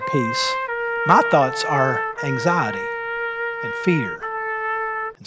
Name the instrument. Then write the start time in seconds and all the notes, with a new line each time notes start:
trumpet
0.00 C5
0.68 A#4
1.40 A4
2.16 A#4
4.21 A4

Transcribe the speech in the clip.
peace, my thoughts are anxiety and fear and